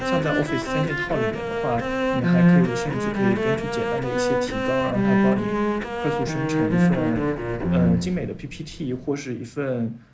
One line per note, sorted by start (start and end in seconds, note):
0.00 0.22 C4
0.23 0.45 D4
0.46 0.65 E4
0.65 0.88 C4
0.88 1.11 F4
1.12 1.34 A3
1.34 1.78 A#3
1.80 2.22 C4
2.22 2.65 F3
2.65 2.88 A#3
2.93 3.15 G#3
3.15 3.36 G3
3.36 3.58 A3
3.58 4.02 A#3
4.02 4.47 B3
4.50 4.93 C4
4.93 5.37 G3
5.37 5.81 G#3
5.82 6.26 A#3
6.26 6.70 D#3
6.70 6.93 F3
6.95 7.16 D#3
7.16 7.37 D3
7.37 7.59 A#2
7.63 8.08 F2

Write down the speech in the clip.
像在 Office 三件套里面的话，你还可以甚至可以根据简单的一些提纲，让它帮你 快速生成一份 呃精美的 PPT 或是一份